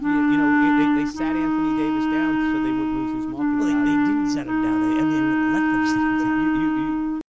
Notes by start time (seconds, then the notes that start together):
0.00 D4
1.13 D#4
3.35 D4
4.44 D#4